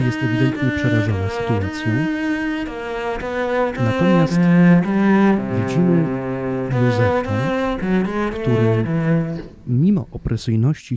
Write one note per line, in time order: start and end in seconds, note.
0.00 0.54 D#4
0.55 1.08 D4
1.09 1.61 A#3
1.61 2.66 D#4
2.66 3.20 A#3
3.20 3.74 B3
3.75 4.29 C4
4.29 4.83 F3
4.84 5.37 G3
5.37 6.71 C3
6.71 7.24 B3
7.24 7.78 C4
7.80 8.05 F#3
8.05 8.32 G#3
8.32 8.84 A3
8.84 9.37 E3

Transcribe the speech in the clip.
jest ewidentnie przerażona sytuacją, natomiast widzimy Józefa, który mimo opresyjności